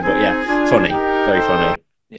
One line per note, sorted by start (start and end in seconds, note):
0.00 0.45 C4
0.00 0.44 D#4
0.00 0.89 G#4
0.00 0.88 G#5
0.44 0.89 D4
0.44 0.88 F4
0.88 1.76 D#4
0.88 1.32 G4
0.88 1.33 A#4
0.88 1.76 G5
1.32 1.76 A4
1.32 1.76 C5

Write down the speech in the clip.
But yeah, funny, very funny.